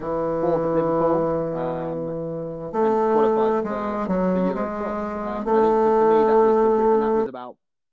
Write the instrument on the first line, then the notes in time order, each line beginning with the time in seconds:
bassoon
0.00 E3
2.72 A3
3.63 G#3
4.07 F#3
4.54 G#3
5.45 A3